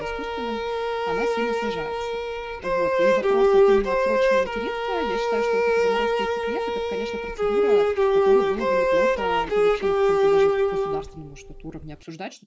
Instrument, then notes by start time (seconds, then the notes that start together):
violin
0.00 A#4
2.63 C5
3.22 G4
3.84 C5
4.45 A#4
7.36 G#4
7.96 G4
8.59 C5
9.16 A#4
9.49 G#4
9.81 G4